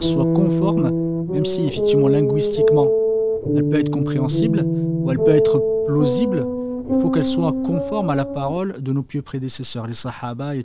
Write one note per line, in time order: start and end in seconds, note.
0.00 1.27 E3
1.27 1.70 F#3
1.75 2.55 G#3
2.55 3.41 A3
3.45 4.31 D3
4.31 5.16 E3
5.17 5.98 A3
5.98 6.84 B3
6.88 7.70 C4
7.70 8.56 C#4